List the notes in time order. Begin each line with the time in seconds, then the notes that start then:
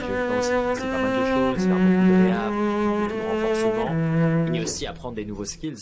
0.00 B3
0.78 C4
1.56 F#3
2.33 G#3
3.09 A3
3.87 E3